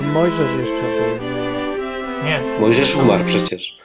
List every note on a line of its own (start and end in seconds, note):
0.00 0.59 G#3
0.00 1.18 E4
0.00 0.62 B4
0.00 0.58 E5
0.59 1.16 A3
0.59 1.17 A4
0.59 1.19 C5
1.16 1.74 B3
1.16 1.77 D4
1.16 2.34 G4
1.16 1.79 D5
1.77 2.90 C4
1.77 2.04 C4
1.77 2.37 E5
2.04 2.33 B3
2.33 2.62 A3
2.33 3.22 A4
2.33 3.48 C5
2.63 2.92 G3
2.90 3.48 F3
2.90 3.19 F4
3.21 3.48 D#4
3.21 3.48 G4